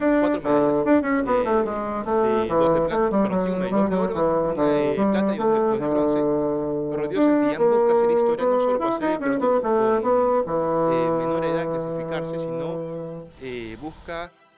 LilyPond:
\new Staff \with { instrumentName = "bassoon" } { \time 4/4 \tempo 4 = 145 d'4 d4 d'8 cis'8 b8 a8 | gis4 a4 e4 a8 g8 | fis4 g8 fis8 e4 d4 | g4 a4 d2~ |
d4~ d16 d'4 ais4.~ ais16~ | ais16 b4 e'8 dis'8 cis'8 b8 a8.~ | a16 b4 e2~ e8.~ | e1 | }